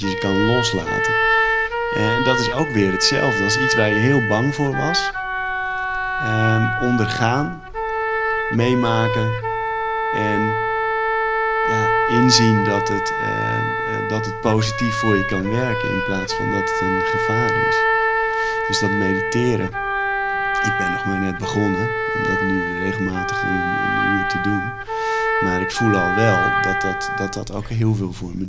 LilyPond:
\new Staff \with { instrumentName = "oboe" } { \time 4/4 \tempo 4 = 70 ais'4 a'4 ais'4 a'4~ | a'4. g'8 fis'2~ | fis'4 a'4 b'4 a'4~ | a'1~ |
a'4 cis''4 b'4 a'4~ | a'2. g'4~ | g'4 a'2 g'4~ | g'4 a'4 g'2 | }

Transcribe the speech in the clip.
je ze kan loslaten. En dat is ook weer hetzelfde als iets waar je heel bang voor was. Ehm, ondergaan, meemaken en ja, inzien dat het, eh, eh, dat het positief voor je kan werken in plaats van dat het een gevaar is. Dus dat mediteren. Ik ben nog maar net begonnen om dat nu regelmatig een, een uur te doen. Maar ik voel al wel dat dat, dat dat ook heel veel voor me